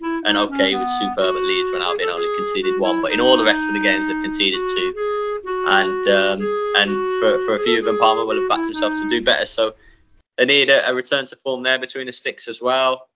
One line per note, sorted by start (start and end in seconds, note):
0.00 0.22 E4
0.22 0.46 D#4
0.48 0.69 C#4
0.69 1.16 B3
1.18 1.85 F#4
1.85 1.97 G#4
2.00 2.12 A4
2.13 2.60 G#4
2.60 2.81 F#4
2.81 3.05 E4
3.07 4.49 D#4
4.49 4.93 F#4
4.93 5.40 G#4
5.43 6.36 F#4
6.36 6.83 G#4
6.84 7.55 F#4
7.55 7.65 G#4
7.65 7.77 A4
7.79 8.26 G#4
8.26 8.50 F#4
8.51 8.71 E4
8.71 9.18 D#4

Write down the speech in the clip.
And okay, he was superb at Leeds when Albion only conceded one, but in all the rest of the games they've conceded two. And um, and for, for a few of them, Palmer will have backed himself to do better. So they need a, a return to form there between the sticks as well.